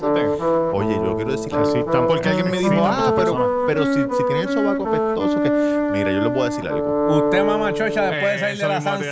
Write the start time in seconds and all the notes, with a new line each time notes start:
0.00 D3
0.38 E3
0.74 A2
1.50 D3
1.85 E3
2.23 F#3
2.61 G3
2.96 A3
3.34 B3
3.71 C#4
4.08 B3
4.42 C#4
4.84 A3
5.17 D4
6.67 D3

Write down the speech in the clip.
¿Viste? Oye, yo quiero decir algo. Exista- porque alguien me dijo, ah, pero, personas. pero si, si tiene el sobaco apestoso, que. Mira, yo les voy a decir algo. Usted, mamá chocha, después de salir de la Sanse.